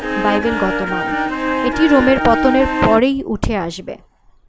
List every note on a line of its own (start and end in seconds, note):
0.00 0.42 C4
0.00 0.43 D#4
0.00 0.45 G#4
0.00 0.86 G#5
0.42 0.87 A#3
0.42 0.85 D4
0.42 1.30 A#4
0.87 1.08 D#4
0.87 1.72 D#4
0.87 1.32 G5
1.09 1.28 D4
1.28 1.71 C4
1.28 1.72 C5
1.28 2.17 G#5
1.72 2.13 D4
1.72 2.15 F4
1.72 2.56 A#4
2.13 2.56 D#4
2.13 2.98 D#4
2.13 2.58 G5
2.56 2.98 C4
2.56 2.98 C5
2.56 2.98 A5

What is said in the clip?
বাইবেলগত নয়। এটি রোমের পতনের পরেই উঠে আসবে।